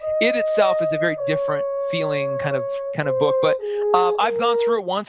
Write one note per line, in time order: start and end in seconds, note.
0.00 1.18 D#5
1.18 2.98 C#5
3.00 3.59 C5
3.59 4.19 G#4
4.19 4.79 A#4